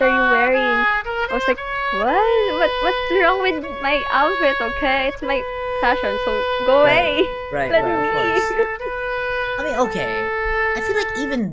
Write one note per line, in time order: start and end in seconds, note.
0.00 0.49 F#4
0.52 1.04 G#4
1.04 1.28 A#4
1.28 1.54 C5
1.57 2.06 C#5
2.06 3.61 B4
3.62 5.17 C#5
5.21 7.75 B4
7.75 8.79 A4
8.79 9.82 B4
9.82 11.37 A4